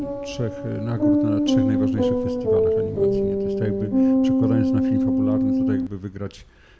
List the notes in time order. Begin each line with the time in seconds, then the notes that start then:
0.00 C#4
0.99 D4
1.46 C4
1.97 B3
2.44 A3
2.95 G3
3.91 C4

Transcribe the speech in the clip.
trzech nagród na trzech najważniejszych festiwalach animacji, nie? To jest tak jakby, przekładając na film fabularny, to tak jakby wygrać